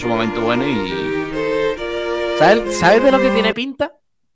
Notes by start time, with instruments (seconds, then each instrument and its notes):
0.00 cello A#3, viola D4, violin F4 A#4
0.88 cello D#3, viola D#4, violin G4
1.32 violin A4 C5
1.75 cello A#3, viola F4, violin A#4 D5
2.64 cello G#3, violin C5
3.08 cello G3, viola G4